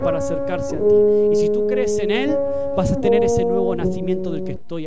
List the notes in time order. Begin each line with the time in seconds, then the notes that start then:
0.00 C#4
0.78 G#3
2.26 C#4
3.02 A#3
3.81 F#3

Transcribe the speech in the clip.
para acercarse a ti. Y si tú crees en Él, vas a tener ese nuevo nacimiento del que estoy